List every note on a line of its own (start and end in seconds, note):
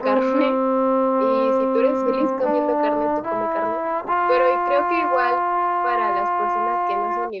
0.00 2.42 C4
2.42 3.23 D4
3.23 4.04 E4
4.07 7.30 F4